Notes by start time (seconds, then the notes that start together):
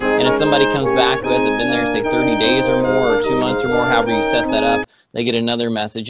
0.00 G#3 C4 D#4 G#4
0.22 C#4 A#4
0.38 D#4 G#4 C5
0.79 A#3 C#4 G4 C#5
1.21 C4 D#4 G#4 G#5
1.58 A#3 D4 A#4
2.02 D#4 G5
2.19 D4
2.42 C4 C5
2.64 A#3
2.83 G#3 F5
3.03 A#3 D4 A#4
3.21 G3 D#4 D#5
3.44 G#3 C5 F5
3.65 A#3 D4 A#4
3.87 B3
4.06 C#4 D#4 G5
4.43 C4 G#4 G#5